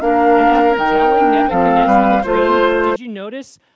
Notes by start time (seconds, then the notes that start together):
0.00 A#3 D4 A#4 F5
0.75 D#3 D#4 G5
1.15 D4
1.48 F3 C4 A4 F5
1.86 G3 B4
2.22 A3 F4 C5